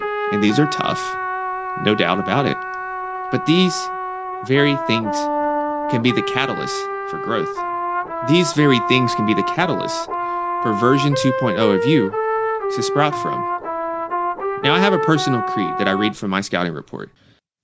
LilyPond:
\new Staff \with { instrumentName = "trombone" } { \time 4/4 \tempo 4 = 119 gis'4 fis'2.~ | fis'1~ | fis'4 e'4 d'2 | g'2. f'4 |
e'4 f'2 e'4 | f'2 c''4 ais'4 | a'4 g'4 f'4 e'4 | f'8 g'8 a'4 fis'2 | }